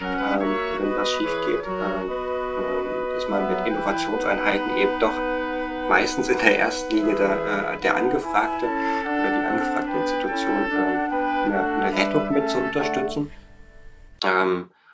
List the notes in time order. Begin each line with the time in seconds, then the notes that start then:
0.00 F#3 C#4 A#4 F#5
0.17 G#3 B4
0.39 A#3 F#4 C#5 E5
0.80 B3 B4 D#5
1.21 E3 G#4 C#5
1.63 F#3 F#4 A#4
2.06 B3 B4 D#5
3.28 G3 B3 E5
3.47 F#3
3.69 E3 E4 G5
4.12 B3 D#4 F#5
6.96 E3 G#4 E5
7.79 B3 D#4 F#5
8.20 E4 G#5
8.61 C#4 A4 A5
9.02 D4 F#5
9.46 C4
9.85 B3 B4 G5
10.27 C#4 E4 A4
10.66 D4 F#5
11.09 B3 B4 G5
11.51 A3 F#4 F#5
11.91 G3 B4 E5
12.31 A3 C#4 A4
12.74 D3 A3 F#5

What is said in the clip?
Ähm, wenn was schief geht, äh, ist man mit Innovationseinheiten eben doch meistens in der ersten Linie der, äh, der Angefragte oder die angefragte Institution ähm, eine, eine, Rettung mit zu unterstützen. Ähm,